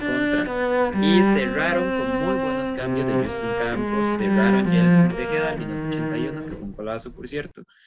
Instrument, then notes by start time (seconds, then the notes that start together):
cello
0.00 D4
0.46 B3
0.93 G3
1.38 C4
2.79 C3
3.25 A#3
3.75 G#3
4.19 G3
4.64 F3
5.10 A#3
5.58 D#3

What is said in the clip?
contra. Y cerraron con muy buenos cambios de Justin Campos, cerraron Yeltsin Tejeda al minuto 81, que fue un golazo, por cierto,